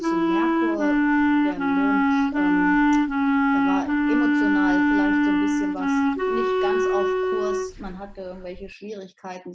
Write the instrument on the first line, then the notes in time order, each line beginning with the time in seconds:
clarinet
0.00 E4
0.77 D4
1.56 C#4
2.31 D4
3.07 C#4
3.85 D4
5.77 C#4
6.16 F#4